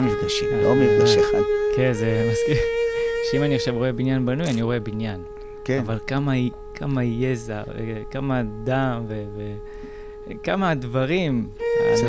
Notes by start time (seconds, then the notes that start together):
0.00 G#4
1.94 A#4
3.84 G#4
11.60 A#4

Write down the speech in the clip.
מפגשים, אה, לא באמת. מפגש אחד. כן, זה מזכיר. שאם אני עכשיו רואה בניין בנוי, אני רואה בניין. כן, אבל כמה, כמה יזע, אה, כמה דם וכמה דברים. זה